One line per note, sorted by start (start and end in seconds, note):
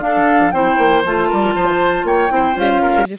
0.00 0.51 D4
0.00 0.52 D4
0.00 0.53 A4
0.00 0.51 F5
0.51 0.78 C4
0.51 1.04 E4
0.51 1.28 C5
0.51 1.02 G5
0.78 1.03 A#3
1.05 1.31 A3
1.05 2.29 F4
1.05 2.06 A5
1.28 1.55 G3
1.28 1.54 A#4
1.55 2.04 F3
1.55 2.06 C5
2.04 2.29 A#3
2.04 2.31 C#5
2.04 2.57 G5
2.29 2.56 C4
2.29 2.53 E4
2.35 2.81 C5
2.53 3.05 C#4
2.53 3.04 F4
2.53 3.05 F5
2.81 3.05 A#4